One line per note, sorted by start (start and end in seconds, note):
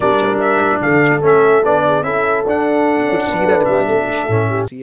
0.00 0.81 G3
0.00 1.22 D4
0.00 0.81 A#4
0.00 0.39 D5
0.40 0.81 E5
0.81 1.22 D3
0.81 1.85 A4
0.81 1.22 F5
1.22 1.63 A3
1.22 1.62 C#4
1.22 1.64 E5
1.63 2.02 B3
1.63 2.03 D4
1.63 2.03 D5
1.85 2.04 G#4
2.02 2.43 C#4
2.02 2.44 E4
2.02 3.26 A4
2.02 2.44 E5
2.45 3.06 D4
2.45 4.30 D4
2.45 3.64 F#5
3.06 3.26 C#4
3.27 3.44 B3
3.27 3.86 B4
3.44 3.64 A3
3.64 3.87 G3
3.64 4.66 E5
3.86 4.28 A3
3.86 4.47 A4
4.28 4.68 A2
4.28 4.68 C#4
4.48 4.68 G4